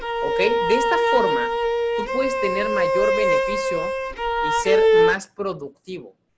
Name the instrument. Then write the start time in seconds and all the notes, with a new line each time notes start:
violin
0.00 A#4
2.06 C5
4.17 A#4
4.65 A4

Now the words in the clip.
¿Ok? De esta forma, tú puedes tener mayor beneficio y ser más productivo